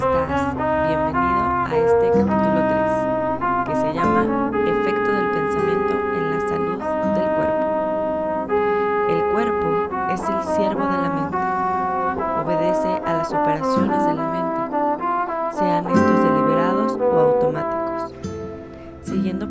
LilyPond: \new Staff \with { instrumentName = "trombone" } { \time 4/4 \tempo 4 = 106 c'8 cis'8 dis'4 f'4 ais4 | dis'2 f'8 dis'8 f'8 cis'8 | gis'1 | dis'2. gis'4~ |
gis'4. fis'8 e'8 dis'8 cis'4 | fis'4. e'8 dis'4 e'8 d'8 | c'8 d'8 e'4 d'8 f'8 e'8 d'8 | c'2 b4 e'4 | }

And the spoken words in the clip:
estás? Bienvenido a este capítulo 3, que se llama Efecto del pensamiento en la salud del cuerpo. El cuerpo es el siervo de la mente, obedece a las operaciones de la mente, sean estos deliberados o automáticos. Siguiendo